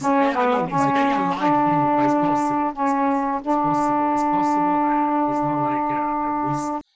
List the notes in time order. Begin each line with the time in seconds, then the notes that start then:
0.01 C#4
0.33 B3
0.68 C#4
1.37 D4
2.73 C#4
3.41 D4